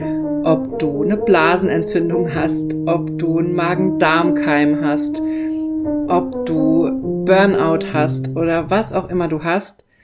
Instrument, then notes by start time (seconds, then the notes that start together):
tuba
0.00 D#4
0.23 D4
0.45 C4
0.72 A#3
0.92 G#3
1.17 A#3
1.39 G3
1.63 G#3
2.10 A#3
2.35 D#3
3.75 D#4
4.21 D4
5.12 D#4
5.84 D4
6.08 C4
6.32 B3
6.55 C4
7.03 F3
7.50 G3
7.92 C3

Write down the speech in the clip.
ob du eine Blasenentzündung hast, ob du einen Magen-Darm-Keim hast, ob du Burnout hast oder was auch immer du hast,